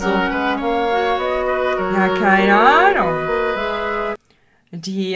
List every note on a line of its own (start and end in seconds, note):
0.00 0.30 F#3
0.00 0.90 C#4
0.00 0.29 A#4
0.00 0.59 F#5
0.30 0.61 G#3
0.30 0.56 B4
0.56 1.17 A#3
0.56 1.45 C#5
0.56 1.19 F5
0.91 3.57 F#4
1.17 1.76 B3
1.17 1.78 D#5
1.46 1.76 B4
1.76 2.36 F#3
1.76 2.35 A#4
1.76 2.96 C#5
2.36 2.95 A#3
2.36 2.96 C#5
2.96 3.26 B3
2.96 4.16 B4
2.96 3.56 D#5
3.26 3.55 A#3
3.55 4.14 G#3
3.55 4.16 G#4
3.55 4.15 E5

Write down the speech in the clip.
so, ja, keine Ahnung. Die,